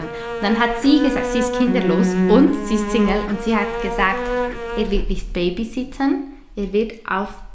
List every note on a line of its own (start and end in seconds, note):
0.00 0.82 A#3
0.85 1.66 B3
1.66 2.47 F#3
2.47 3.30 G#3
3.30 4.10 A#3
4.10 4.51 B3
4.53 4.94 A#3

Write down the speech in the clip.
Und dann hat sie gesagt, sie ist kinderlos und sie ist Single und sie hat gesagt, er wird nicht babysitten, er wird auf